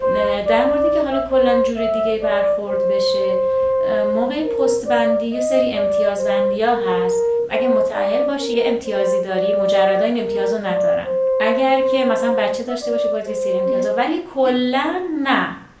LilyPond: \new Staff \with { instrumentName = "horn" } { \time 4/4 \tempo 4 = 136 c''4 d''4. e''8 c''4 | e''4 d''4 c''2~ | c''2 ais'4 d''4 | dis''4 d''4 c''4 ais'4~ |
ais'4 c''4 d''4 ais'4 | c''4 d''2 ais'4 | d''4 c''2.~ | c''8. e''16 d''4 c''2 | }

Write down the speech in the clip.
در موردی که حالا کلا جور دیگه برخورد بشه موقع پست بندی یه سری امتیاز بندی ها هست. اگه متأهل باشی یه امتیازی داری مجردا این امتیاز رو ندارن. اگر که مثلا بچه داشته باشی باز یه سری امتیاز ها. ولی کلا نه.